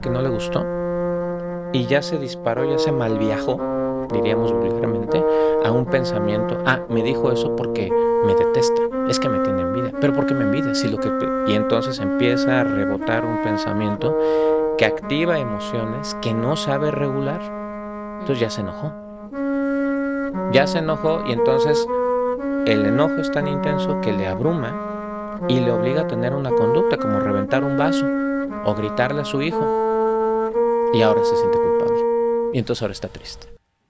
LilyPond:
\new Staff \with { instrumentName = "bassoon" } { \time 4/4 \tempo 4 = 59 f2~ f8 dis8 cis8 c8 | ais,4 dis8. f4 ais,4 ais16~ | ais8. c'4 cis'4 c'4 cis'16~ | cis'8. dis'4 dis4 gis4~ gis16~ |
gis2. cis'4 | fis8 gis8 ais8 b8 cis'4 fis4 | gis4 f4 ais8 c'8 cis'4 | gis4 a4 ais2 | }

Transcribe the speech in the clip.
que no le gustó y ya se disparó, ya se malviajó, diríamos vulgarmente, a un pensamiento. Ah, me dijo eso porque me detesta, es que me tiene envidia. Pero ¿por qué me envidia? Si lo que... Y entonces empieza a rebotar un pensamiento que activa emociones que no sabe regular. Entonces ya se enojó. Ya se enojó y entonces el enojo es tan intenso que le abruma y le obliga a tener una conducta como reventar un vaso o gritarle a su hijo. Y ahora se siente culpable. Y entonces ahora está triste.